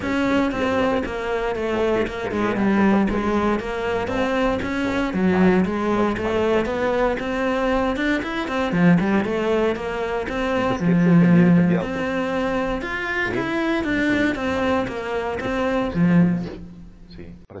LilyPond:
\new Staff \with { instrumentName = "cello" } { \time 4/4 \tempo 4 = 117 cis'4 c'4 ais4 a4 | ais8 gis8 g4 gis4 ais4 | c'4 cis'4 fis4 gis4 | a4 b4 c'4. d'8 |
e'8 c'8 f8 g8 a4 ais4 | c'4 f2 c'4~ | c'4 f'4 e'4 d'4 | c'4 ais4 c'4 f4 | }